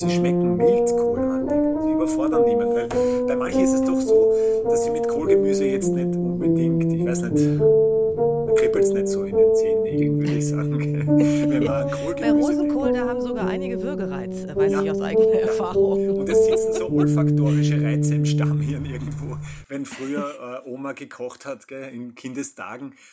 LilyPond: \new Staff \with { instrumentName = "tuba" } { \time 4/4 \tempo 4 = 103 f4 ais4 c'8 d'8 dis'4 | ais4 b4 c'4 a4 | ais4 g4 f4 e4 | f8 d8 a4 ais8 a8 g4 |
a4 d2 d'4 | cis'4 d'4 b4 fis4~ | fis4 g4 a4 g4 | a4 d2. | }